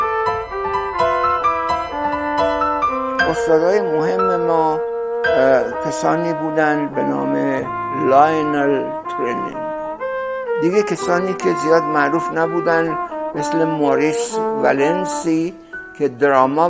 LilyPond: \new Staff \with { instrumentName = "trombone" } { \time 4/4 \tempo 4 = 126 a'4 g'4 f'4 e'4 | d'2 c'4 ais4~ | ais1 | dis'2~ dis'8 d'8 dis'4 |
f'2 dis'4 f'4 | dis'4 c''4 ais'8 gis'8 g'4 | f'2 g'4 f'8 dis'8 | d'4 ais4 a4 d'4 | }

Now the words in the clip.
استادای مهم ما کسانی بودن به نام لاینل تریلینگ دیگه کسانی که زیاد معروف نبودن مثل موریس ولنسی که دراما